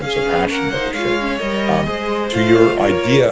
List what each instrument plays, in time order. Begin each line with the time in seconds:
0.00 cello C#4, viola C#4, violin G#4 F5
0.27 cello B3
0.49 cello A#3, violin A#4 F#5
0.70 violin C5
0.76 viola D#4
0.92 cello G#3, viola F4, violin C#5 F5
1.20 viola C#4
1.38 cello G3, viola A#4, violin D#5
1.84 cello G#3, viola G#4, violin C5
2.31 cello A3, viola F4, violin F5
2.78 cello A#3, violin A#4 C#5